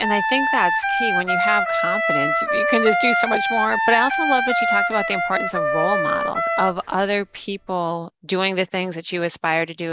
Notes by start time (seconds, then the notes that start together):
0.00 A5
0.82 G5
1.26 F5
1.65 E5
2.46 D5
2.84 F5
3.25 G5
3.70 A5
4.10 G5
4.49 F5
4.91 E5
5.10 F5
5.32 E5
5.53 D5
6.34 E5